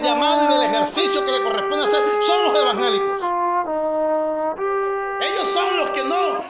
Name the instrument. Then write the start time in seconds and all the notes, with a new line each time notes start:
trombone
0.00 D4
0.96 G4
1.83 G#4
2.76 G4
3.21 F4
3.65 D#4
4.57 G4